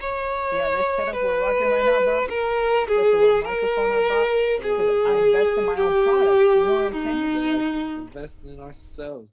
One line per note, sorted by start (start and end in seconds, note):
0.00 1.13 C#5
1.13 2.28 B4
2.29 2.87 A#4
2.87 3.45 G#4
3.45 4.60 A#4
4.63 5.76 G#4
5.76 6.91 G4
6.92 8.07 D#4